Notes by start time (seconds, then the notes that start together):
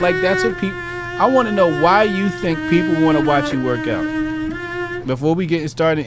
0.00 F#4
0.50 F4
2.51 D#4
3.26 D4
3.53 D#4
4.51 F4